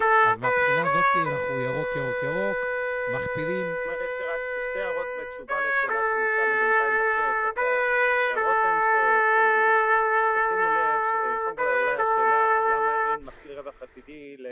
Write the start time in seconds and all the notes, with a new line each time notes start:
0.00 A4
0.42 B4
0.83 C#5
1.24 B4
5.47 C#5
5.89 A4
7.56 B4
8.36 A4
11.57 B4
11.98 A4